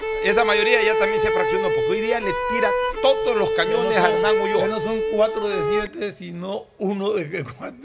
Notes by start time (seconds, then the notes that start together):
0.00 A4
2.21 B4
2.94 A4
5.48 G#4